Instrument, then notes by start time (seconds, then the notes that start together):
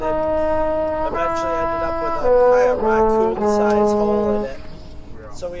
trombone
0.00 D#4
1.13 E4
2.21 B3
2.80 A3
3.37 G#3